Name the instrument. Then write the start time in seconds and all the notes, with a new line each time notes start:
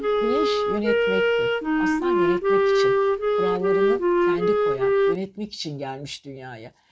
clarinet
0.00 G#4
0.83 A#4
1.61 D#4
2.00 F4
2.41 G4
3.18 G#4
3.60 G4
3.99 F4
4.37 G#4
4.77 G4